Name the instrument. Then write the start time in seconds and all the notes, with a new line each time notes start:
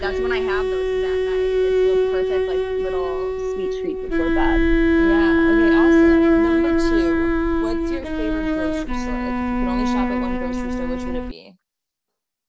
viola
0.00 F#4
4.10 E4
8.03 D#4
8.86 B3